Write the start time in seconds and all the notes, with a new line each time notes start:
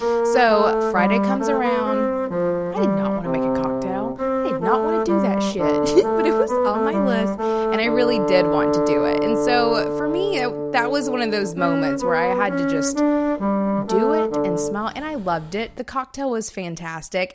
0.00 A#3
0.47 A3
0.93 G3
1.38 A3
1.61 B3
1.84 C4
2.29 F3
2.75 G3
3.22 C3
4.17 C4
4.60 A3
5.07 G3
5.57 D3
6.02 A3
6.47 B3
6.73 A3
6.91 G3
7.36 A3
7.83 D3
11.55 C#4
11.99 B3
12.47 C#4
12.94 D4
13.39 G3
13.86 A3
14.29 D3